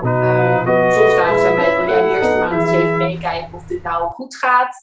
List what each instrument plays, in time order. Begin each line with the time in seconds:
0.00 tuba B2, trombone D#4, horn F#4, trumpet B4
0.65 tuba B3, trombone F#4, horn B4, trumpet D#5
0.95 tuba A3
1.25 tuba G#3, trombone E4, trumpet E5
1.57 tuba C#4
1.87 tuba A3, horn A4, trumpet F#5
2.20 tuba B3, trombone D#4
2.49 tuba E3, trombone E4, horn G#4, trumpet E5